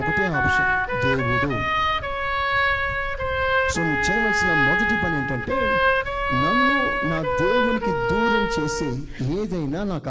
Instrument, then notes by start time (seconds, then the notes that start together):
oboe
0.00 G#4
0.32 F#4
0.87 B4
1.17 C#5
1.49 D#5
2.02 C#5
3.18 C5
3.74 G#4
5.49 C5
6.04 C#5
7.22 B4
7.81 A#4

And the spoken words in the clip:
ఒకటే ఆప్షన్ దేవుడు. సో నువ్వు చేయవలసిన మొదటి పని ఏంటంటే నన్ను నా దేవునికి దూరం చేసే ఏదైనా నాకు